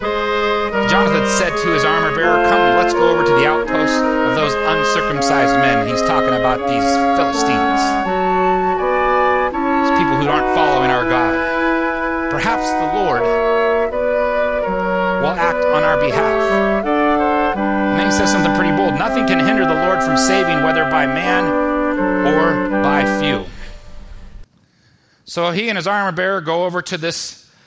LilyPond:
<<
  \new Staff \with { instrumentName = "flute" } { \time 4/4 \tempo 4 = 82 dis''2. f''4 | cis''4 dis''2 f''4 | dis''4 f''4 fis''4 a''4 | gis''4 a''4 fis''4 gis''4~ |
gis''4 fis''4 e''4 d''4 | cis''4 d''4 e''4 fis''4 | g''2 e''2~ | e''4 d''4 c''4 b'4 | }
  \new Staff \with { instrumentName = "oboe" } { \time 4/4 c''4 ais'8 c''8 cis''4 c''4 | ais'4 gis'8 ais'8 c''4 cis''4 | dis''4 cis''2. | d''4 cis''4 b'2~ |
b'2 cis''4 b'4 | ais'4 b'4 cis''4 d''8 c''8 | b'2 g'2~ | g'2 a'4 g'4 | }
  \new Staff \with { instrumentName = "clarinet" } { \time 4/4 gis'4 ais'4 gis'4 f'4~ | f'4 dis'4 gis'2~ | gis'2 cis'4 fis'4~ | fis'4 e'4 fis'4 e'4~ |
e'4 fis'2.~ | fis'2 g'4 a'4 | d'2 c'2~ | c'4 d'2. | }
  \new Staff \with { instrumentName = "bassoon" } { \time 4/4 gis4 g4 gis4 a4 | ais4 c'4 gis4 cis'4 | c'4 cis'4 a8 gis8 fis4 | b4 cis'4 dis'4 e'4~ |
e'4 dis'4 ais4 b4 | fis4 b4 a8 g8 d'4 | g2 c'2~ | c'4 b4 fis4 g4 | }
>>